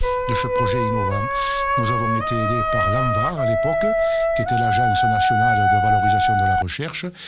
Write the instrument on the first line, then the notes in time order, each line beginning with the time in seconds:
flute
0.01 B4
1.10 C#5
2.20 D#5
3.36 E5
4.44 F#5